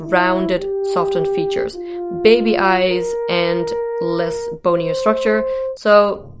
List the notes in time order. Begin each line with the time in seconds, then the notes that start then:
0.00 E4
0.56 G4
1.73 F4
2.87 A#4
4.64 C5